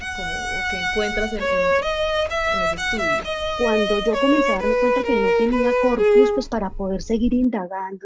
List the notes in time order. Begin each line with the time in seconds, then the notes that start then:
0.00 F#5
1.39 C#5
1.82 D#5
2.30 E5
2.77 F#5
2.98 E5
3.24 D#5
4.13 C#5
4.59 B4
5.03 A#4
5.51 B4
5.96 G#4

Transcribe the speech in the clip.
Como, ¿Qué encuentras en, en, en ese estudio? Cuando yo comencé a darme cuenta que no tenía corpus, pues para poder seguir indagando,